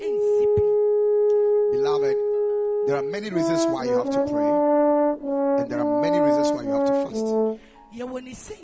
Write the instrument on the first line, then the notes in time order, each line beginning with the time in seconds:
horn
0.00 G#4
3.31 E4
3.79 B3
4.02 C#4
4.24 D4
5.20 C#4
5.69 D4
6.61 C#4
7.11 A3